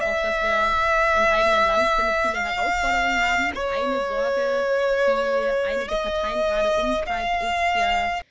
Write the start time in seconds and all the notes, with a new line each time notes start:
0.00 E5
2.34 F5
3.55 C#5
5.88 D#5
7.05 F5